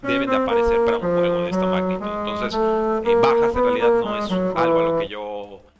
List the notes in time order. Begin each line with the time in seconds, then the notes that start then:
0.03 C#4
0.26 C4
0.48 A#3
1.01 F3
1.50 F#3
1.99 G#3
2.51 A3
3.04 A#3
3.53 B3
3.79 A#3
4.03 G#3
4.29 F#3
4.53 E3